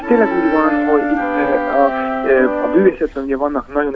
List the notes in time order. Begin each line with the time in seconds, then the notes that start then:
0.00 C#4 E4 A4 A5
0.30 G5
0.59 D4 F5
1.15 B3 G4
1.76 C4 E5
2.34 B3 D4 D5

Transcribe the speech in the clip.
tényleg úgy van, hogy a, a bűvészetben ugye vannak nagyon